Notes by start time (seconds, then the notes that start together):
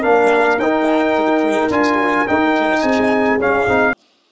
0.00 A#3 D4 A#4 F5
0.57 D#4 G5
1.70 D4 F4 G#5
2.27 D#4 G5
2.81 C4 G#4 G#5
3.39 C#4 F5
3.67 C4 D#4